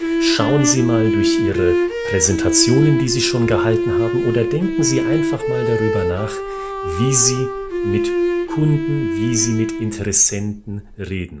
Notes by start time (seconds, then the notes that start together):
0.00 E4
0.38 D4
0.75 E4
1.53 F4
1.90 A#4
2.29 E4
3.06 F4
4.60 E4
5.38 A4
6.16 G4
7.70 F4
8.48 E4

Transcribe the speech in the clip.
schauen Sie mal durch Ihre Präsentationen, die Sie schon gehalten haben, oder denken Sie einfach mal darüber nach, wie Sie mit Kunden, wie Sie mit Interessenten reden,